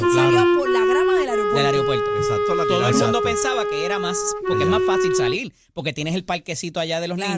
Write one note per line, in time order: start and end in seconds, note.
0.00 0.62 F4
0.62 1.25 F#4
1.26 4.42 G#4
4.42 5.35 F#4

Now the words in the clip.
él claro. salió por la grama del aeropuerto. del aeropuerto. Exacto, la Todo el mundo Exacto. pensaba que era más, porque es Allá. más fácil salir, porque tienes el parquecito allá de los Claro.